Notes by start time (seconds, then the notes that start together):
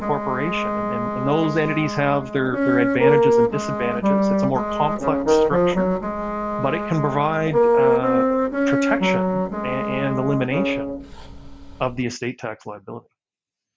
0.00 G#3
2.51 C#4
2.99 A#3
3.51 G#3
4.01 G3
4.54 G#3
4.99 C#3
5.25 D#3
5.50 F3
5.74 F#3
6.01 G#3
7.52 A#3
8.00 C4
8.51 C#4
8.99 F#3
9.50 G#3
10.48 C#3